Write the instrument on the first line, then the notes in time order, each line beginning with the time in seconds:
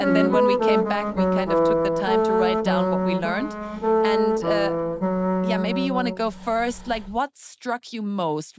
bassoon
0.00 C#4
0.29 B3
0.58 A3
0.83 G#3
1.16 F#3
1.45 E3
2.05 A3
2.64 F#3
3.22 G#3
3.80 A3
4.41 E3
5.00 F#3